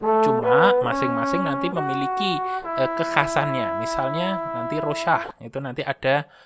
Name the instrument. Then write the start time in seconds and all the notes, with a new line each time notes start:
trombone
0.01 A3
0.43 B3
0.88 C#4
1.75 F#4
2.64 E4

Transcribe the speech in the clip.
Cuma masing-masing nanti memiliki uh, kekhasannya. Misalnya nanti Rosyah itu nanti ada